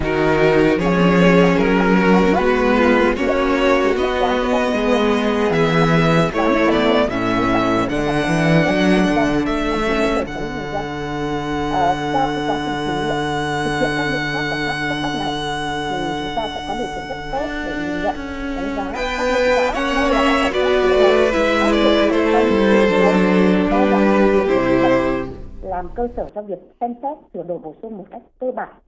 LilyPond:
<<
  \new Staff \with { instrumentName = "violin" } { \time 4/4 \tempo 4 = 76 ais'4 cis''4 ais'4 b'4 | cis''4 dis''2 e''4 | cis''8 d''8 e''4 fis''2 | e''4 fis''2.~ |
fis''1~ | fis''1 | g''4 fis''8 e''8 d''4 e''8 d''8 | c''2 b'4 c''4 | }
  \new Staff \with { instrumentName = "violin" } { \time 4/4 fis'4 gis'4. fis'4 f'8 | fis'2 gis'2 | e'4 a'2.~ | a'1~ |
a'1~ | a'1 | b'4 cis''4 b'2 | a'2 g'2 | }
  \new Staff \with { instrumentName = "viola" } { \time 4/4 dis'4 cis'2 b4 | cis'4 b2. | a8 b8 cis'4 d'2~ | d'8 cis'8 d'2.~ |
d'1~ | d'1~ | d'4 cis'4 fis'4 e'4~ | e'4 d'2 e'4 | }
  \new Staff \with { instrumentName = "cello" } { \time 4/4 dis4 f4 fis4 gis4 | ais4 b4 gis4 e4 | a4 a,4 d8 e8 fis8 d8 | a4 d2.~ |
d1~ | d2 d'4 cis'4 | b4 ais4 b8 a8 gis4 | a8 g8 fis4 g4 c4 | }
>>